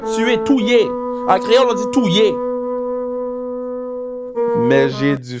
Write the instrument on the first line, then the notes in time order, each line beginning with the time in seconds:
bassoon
0.00 A3
0.56 B3
4.34 A#3
4.90 G#3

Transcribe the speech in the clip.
tuer, touiller. En créole, on dit touiller. Mais j'ai du